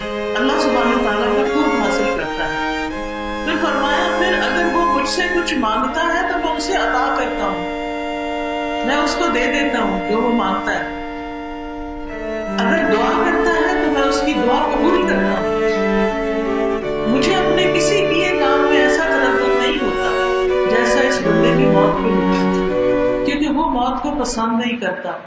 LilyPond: <<
  \new Staff \with { instrumentName = "violin" } { \time 4/4 \tempo 4 = 82 dis''2 f''4 g''4 | gis''1 | f''1~ | f''1~ |
f''8 e''2 fis''4.~ | fis''8 e''2~ e''8 d''4~ | d''2 e''4 fis''4 | d''4 cis''8 b'8 ais'4 b'4 | }
  \new Staff \with { instrumentName = "violin" } { \time 4/4 c''2 cis''8 c''8 ais'4 | c''1 | ais'1~ | ais'1~ |
ais'4. a'2 b'8~ | b'4 a'4. g'8 fis'4~ | fis'4 a'4 ais'8 b'8 cis''4 | b'4 g'4 fis'2 | }
  \new Staff \with { instrumentName = "viola" } { \time 4/4 gis'2. dis'4~ | dis'1 | d'1~ | d'1~ |
d'4. cis'4 d'4.~ | d'2 cis'4 a4~ | a4 fis'4 g'4 fis'4~ | fis'4 e'8 d'8 cis'4 d'4 | }
  \new Staff \with { instrumentName = "cello" } { \time 4/4 gis8 ais8 c'8 gis8 cis'4 dis'4 | gis1 | ais1~ | ais1~ |
ais8 a8 g8 a4 d'8 cis'8 b8 | a8 g8 a8 g8 a4 d4~ | d4 d'4 cis'8 b8 ais4 | b4 e4 fis4 b,4 | }
>>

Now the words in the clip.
اللہ سبحانہ تعالیٰ کا قرب حاصل کرتا ہے۔ پھر فرمایا، پھر اگر وہ مجھ سے کچھ مانگتا ہے تو میں اسے عطا کرتا ہوں۔ میں اس کو دے دیتا ہوں جو وہ مانگتا ہے۔ اگر دعا کرتا ہے تو میں اس کی دعا قبول کرتا ہوں۔ مجھے اپنے کسی کیے کام میں ایسا تردد نہیں ہوتا جیسا اس بندے کی موت پہ ہوتا ہے۔ کیونکہ وہ موت کو پسند نہیں کرتا